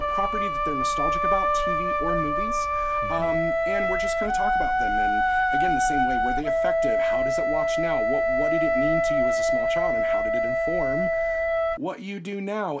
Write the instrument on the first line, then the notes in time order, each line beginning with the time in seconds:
flute
0.00 D5
3.20 E5
4.26 F#5
6.43 E5